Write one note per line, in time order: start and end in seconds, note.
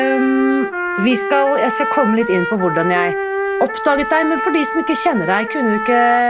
0.00 0.72 G4
0.72 1.08 F4
1.10 1.45 G4
1.45 2.18 A4
2.20 2.56 A#4
2.58 2.95 A4
2.95 3.67 G4
3.67 5.13 A4
5.13 5.46 A#4
5.46 6.20 A4